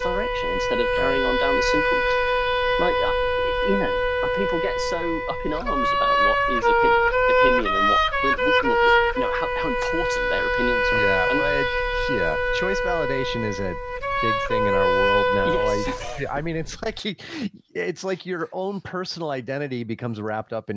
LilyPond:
\new Staff \with { instrumentName = "oboe" } { \time 4/4 \tempo 4 = 120 b'1~ | b'1~ | b'2.~ b'16 cis''8.~ | cis''4~ cis''16 ais'4 b'4 dis''8.~ |
dis''16 cis''8 b'8 ais'4 b'4.~ b'16~ | b'1~ | b'1 | cis''4 b'2. | }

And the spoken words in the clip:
direction instead of carrying on down the simple. Like uh, you know, uh, people get so up in arms about what is opin- opinion and what you know how, how important their opinions are. Yeah, and, well, yeah. Choice validation is a big thing in our world now. Yes. I, I mean, it's like it's like your own personal identity becomes wrapped up in